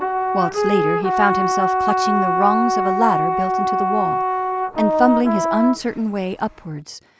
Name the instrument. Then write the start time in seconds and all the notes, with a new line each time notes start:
trombone
0.00 F#4
0.53 G#4
1.04 F#4
4.75 D#4
5.24 E4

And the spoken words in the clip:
whilst later he found himself clutching the rungs of a ladder built into the wall and fumbling his uncertain way upwards